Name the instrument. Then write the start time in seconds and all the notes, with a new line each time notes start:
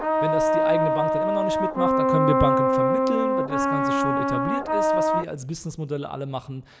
trombone
0.00 D#4
1.74 C4
3.48 C#4
4.65 D#4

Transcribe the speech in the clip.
Wenn das die eigene Bank dann immer noch nicht mitmacht, dann können wir Banken vermitteln, bei denen das Ganze schon etabliert ist, was wir als Businessmodelle alle machen.